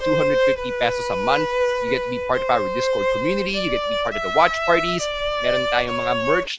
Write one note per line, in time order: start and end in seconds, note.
0.00 0.56 C5
0.56 2.32 B4
2.33 3.51 C5
3.53 4.10 D5
4.10 4.98 E5
4.98 5.86 D5
5.86 6.45 C#5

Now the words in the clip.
250 pesos a month, you get to be part of our Discord community. You get to be part of the watch parties. Meron tayong mga merch